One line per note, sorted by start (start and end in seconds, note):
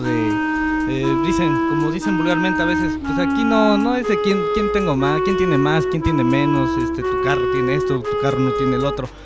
0.00 0.99 D#4
0.99 1.98 E4
1.98 2.98 D#4
2.99 3.99 C#4
4.00 4.96 G#4
4.96 5.96 F#4
5.98 6.98 E4
6.98 7.98 F#4
8.01 8.98 G#4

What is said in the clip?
de eh, dicen, como dicen vulgarmente a veces, pues aquí no, no es de quién, quién tengo más, quién tiene más, quién tiene menos, este, tu carro tiene esto, tu carro no tiene el otro.